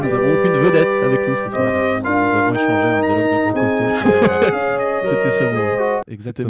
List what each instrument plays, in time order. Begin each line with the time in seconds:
0.00 tuba G3, trombone G4, horn B4, trumpet D5
1.52 tuba C4, horn C5, trumpet D#5
2.03 tuba D4, trombone F4, horn A#4, trumpet F5
2.51 tuba D#4, trombone D#4, trumpet G5
3.02 trumpet A#5
3.52 tuba C4, horn G#4, trumpet G#5
4.01 tuba G#3, trombone G#4, horn C5
4.28 trumpet F#5
4.52 tuba C#4, horn C#5, trumpet F5
4.78 trumpet D#5
5.01 tuba F#3, trombone A#4
5.50 tuba G#3, trombone G#4, horn C5
5.78 trombone F#4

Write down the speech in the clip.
Nous avons donc une vedette avec nous ce soir. Voilà, nous, nous avons échangé un dialogue de gros voilà. C'était savoureux. C'était Exactement.